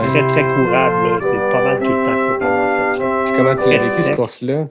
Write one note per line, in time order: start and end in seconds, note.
0.00 0.59 C3
0.00 0.63 E4
0.00 0.59 G4
0.00 1.19 C5
0.59 1.19 F3
0.59 1.21 F4
0.59 1.21 A4
1.19 1.78 G3
1.19 1.81 B3
1.19 3.88 G4
1.19 1.78 D5
1.78 2.38 C4
1.78 2.39 C4
1.78 2.39 E5
2.39 2.98 B3
2.39 2.97 D4
2.39 2.99 F5
2.97 3.56 C4
2.97 3.58 C4
2.97 3.57 E5
3.57 4.17 G3
3.57 4.17 B3
3.57 4.16 D5
3.90 4.17 F4